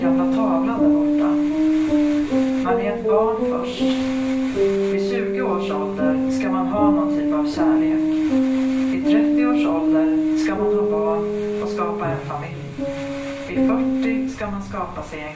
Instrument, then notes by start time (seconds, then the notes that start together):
tuba
0.00 C4
0.77 D4
1.49 D#4
1.88 D4
2.30 C4
2.66 A#3
3.02 A3
3.38 B3
3.78 C4
4.54 G3
5.99 C4
6.77 D4
7.55 D#4
8.29 C4
9.02 D4
9.77 D#4
10.55 G#3
12.03 C#3
12.77 C#4
13.55 C4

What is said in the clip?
gamla tavlan där borta. Man är ett barn först. Vid 20 års ålder ska man ha någon typ av kärlek. I 30 års ålder ska man ha barn och skapa en familj. Vid 40 ska man skapa sig en